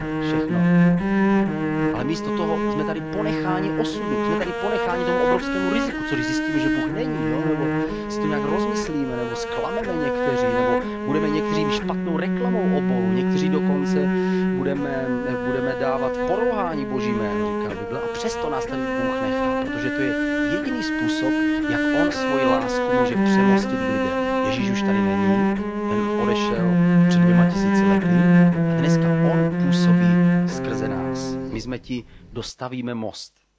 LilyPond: \new Staff \with { instrumentName = "cello" } { \time 4/4 \tempo 4 = 61 dis8 f8 g8 dis8 gis4 dis4 | gis8 ais8 b8 cis'8 dis'4 dis4 | gis4 ais4 b4 gis4 | fis2. b4~ |
b4 gis4 ais4 c'4 | d'4 dis'4 d'8 c'8 b8 g8 | c'4 g4 gis4 f4 | g8 f8 e4 f4 c4 | }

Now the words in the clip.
všechno. Ale místo toho jsme tady ponecháni osudu, jsme tady ponecháni tomu obrovskému riziku, co když zjistíme, že Bůh není, jo? nebo si to nějak rozmyslíme, nebo sklameme někteří, nebo budeme některým špatnou reklamou o Bohu, někteří dokonce budeme, budeme dávat porouhání Boží jméno, říká Bible, a přesto nás tady Bůh nechá, protože to je jediný způsob, jak On svoji lásku může přemostit k lidem. Ježíš už tady není, ten odešel před dvěma tisíci lety a dneska On působí skrze nás. My jsme ti, dostavíme most.